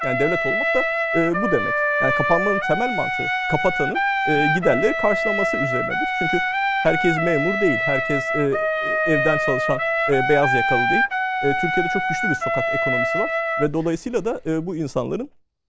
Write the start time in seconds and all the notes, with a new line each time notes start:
0.00 E5
1.33 D5
2.61 F#5
3.94 G5
4.61 E5
5.90 F#5
6.53 G5
6.86 F#5
7.17 E5
8.51 D#5
9.78 E5
10.12 F#5
10.42 G5
11.10 F#5
12.40 E5